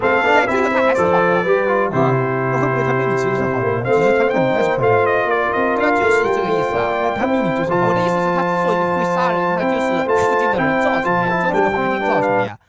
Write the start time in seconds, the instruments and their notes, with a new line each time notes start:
0.00 tuba A3, trombone C4, horn A4, trumpet F5
0.22 tuba B3, trombone D4
0.46 tuba C4, trombone E4, horn G4, trumpet E5
0.71 horn C5
0.94 tuba F3, trombone A4, trumpet D5
1.42 tuba G3, trombone G4, horn B4
1.67 trombone F4
1.92 tuba C3, trombone E4, horn G4, trumpet C5
3.38 tuba C4
3.62 tuba A#3
3.84 tuba A3, trombone C4, horn C5, trumpet F5
4.30 tuba C4, trombone D#4, trumpet G5
4.55 tuba A#3
4.79 tuba A3, trombone F4, trumpet F5
5.06 trumpet D#5
5.25 tuba A#3, horn A#4, trumpet D5
5.52 tuba C4, trumpet D#5
5.75 tuba D4, trumpet F5
6.01 tuba A3
6.24 tuba G3, trumpet G5
6.46 tuba A3, horn C5
6.71 tuba A#3, horn D5
7.18 tuba C4, trombone E4, horn C5
7.69 tuba F3, trombone F4, trumpet A5
9.59 tuba C4, trombone E4, trumpet G5
10.06 tuba A3, trombone F4, trumpet A5
10.56 tuba C4, trombone E4, trumpet G5
11.03 tuba F3, trombone F4, trumpet A5
11.29 trombone E4
11.47 tuba G3, trombone D4, trumpet G5
11.75 trombone C4
11.99 trombone D4, horn B4
12.22 trumpet F5